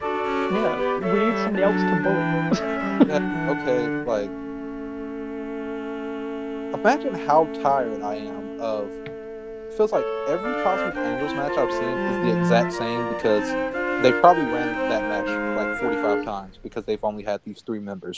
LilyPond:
<<
  \new Staff \with { instrumentName = "trumpet" } { \time 4/4 \tempo 4 = 118 d''2 e''4 a''4 | g''4 e''4 fis''2 | e''1~ | e''1~ |
e''1~ | e''8 f''4 g''4 a''4.~ | a''4 ais''4 a''8 g''8 f''4 | g''2 f''2 | }
  \new Staff \with { instrumentName = "saxophone" } { \time 4/4 a'4 b'4 cis''4 a'4 | b'4 a'2.~ | a'1~ | a'1~ |
a'2.~ a'8 cis''8~ | cis''8 d''4 c''2~ c''8~ | c''8 d''16 e''16 d''4 c''4. ais'8~ | ais'4 c''2 ais'8 gis'8 | }
  \new Staff \with { instrumentName = "clarinet" } { \time 4/4 fis'4. g'8 a'4 d'4~ | d'4 cis'4 d'2 | cis'1~ | cis'1~ |
cis'2.~ cis'8 a'8~ | a'4. d'8 e'8 f'4.~ | f'2 dis'4 f'4 | dis'2. d'4 | }
  \new Staff \with { instrumentName = "cello" } { \time 4/4 d'8 cis'8 b4 a8 g8 fis4 | e4 a8 g8 fis8 e8 d4 | a1~ | a1~ |
a1~ | a8 d'8 c'8 ais8 c'8 ais8 a8 g8 | f4 ais4 c'4 d'4 | dis'8 d'8 c'8 ais8 gis4 ais4 | }
>>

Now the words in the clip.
Yeah, we need somebody else to bully. yeah, Okay, like, imagine how tired I am of feels like every Cosmic Angels match I've seen is the exact same because they've probably ran that match like 45 times because they've only had these three members